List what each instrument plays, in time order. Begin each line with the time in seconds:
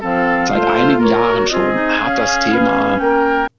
0.00 bassoon F3, clarinet C4, oboe A4, flute F5
0.51 bassoon A3, clarinet F4, oboe C5
0.98 bassoon A#3, oboe A#4, flute C#5
1.28 clarinet F#4
1.48 bassoon C4, clarinet F4, oboe G#4, flute D#5
1.74 clarinet D#4
1.99 clarinet C#4, bassoon C#4, flute F5
2.50 bassoon B3
2.99 bassoon A#3, oboe A#4, flute G5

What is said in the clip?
seit einigen Jahren schon hat das Thema